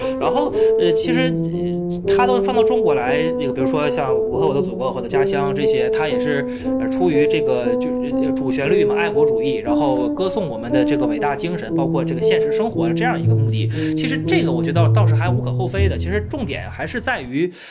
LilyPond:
\new Staff \with { instrumentName = "tuba" } { \time 4/4 \tempo 4 = 118 c'8 b8 a4 e4 f4 | g4 a4 b4 c'8 b8 | a8 g8 fis4 g4 a4 | b4 c'4 a4 b4 |
c'4 gis4 a4 d'4 | cis'4 d'4 gis4 e4 | a4 e4 a,4 dis4 | e4 a,4 b,4 e,4 | }